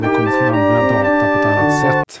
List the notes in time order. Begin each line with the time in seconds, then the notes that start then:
0.00 D#4 G4 A#4 G5
0.26 C5 A5
0.52 D4 D5 A#5
0.80 C4
1.03 D4 A5
1.56 D3 F#4
1.81 C5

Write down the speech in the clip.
Vi kommer att kunna använda data på ett annat sätt.